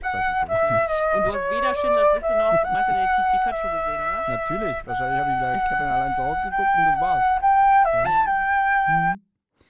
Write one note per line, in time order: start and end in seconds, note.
0.02 0.46 F#5
0.48 0.87 E5
0.87 1.31 D#5
1.32 1.75 C#5
1.75 2.19 D5
2.22 2.64 E5
2.64 3.51 F#5
3.51 4.83 E5
4.86 6.51 F#5
6.51 6.95 G5
6.95 7.39 F#5
7.41 7.84 G5
7.84 8.05 E5
8.05 8.26 A5
8.26 9.14 G5